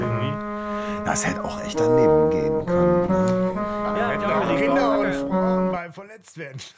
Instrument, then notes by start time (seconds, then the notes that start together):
bassoon
0.00 G#3
1.73 D#3
2.66 F3
3.07 F#3
3.54 G#3
4.43 C#3
5.29 F#3